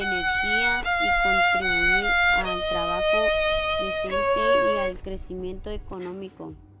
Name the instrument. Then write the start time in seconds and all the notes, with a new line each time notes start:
violin
0.00 F#5
0.84 F5
1.61 F#5
2.02 F5
2.44 D#5
4.10 C#5